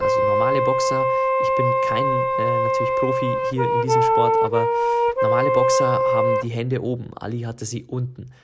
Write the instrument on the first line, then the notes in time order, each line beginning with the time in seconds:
saxophone
0.00 C5
3.55 A#4
3.85 A4
4.50 A#4
5.15 C5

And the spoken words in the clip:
Also normale Boxer, ich bin kein äh, natürlich Profi hier in diesem Sport, aber normale Boxer haben die Hände oben, Ali hatte sie unten.